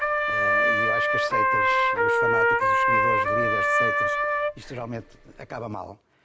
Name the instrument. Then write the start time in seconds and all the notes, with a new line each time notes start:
trumpet
0.00 D5
1.31 C5
1.97 A#4
2.60 C5
3.24 D5